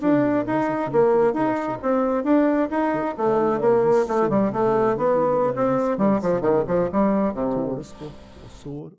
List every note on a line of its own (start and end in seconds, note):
0.00 0.45 D4
0.46 0.91 D#4
0.92 1.33 A#3
1.33 1.78 D#4
1.82 2.24 C4
2.24 2.69 D4
2.70 3.15 D#4
3.17 3.60 A3
3.60 4.05 A#3
4.07 4.29 A3
4.29 4.52 G3
4.52 4.97 A3
4.97 5.53 B3
5.55 5.98 C4
5.98 6.20 G3
6.22 6.41 F3
6.41 6.63 D#3
6.67 6.90 F3
6.92 7.33 G3
7.33 7.79 C3